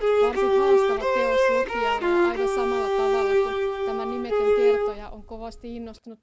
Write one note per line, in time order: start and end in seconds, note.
0.00 0.33 G#4
0.35 1.00 G4
1.00 1.66 C5
1.68 2.01 A#4
2.01 2.34 F4
2.35 4.28 G4
4.28 4.94 G#4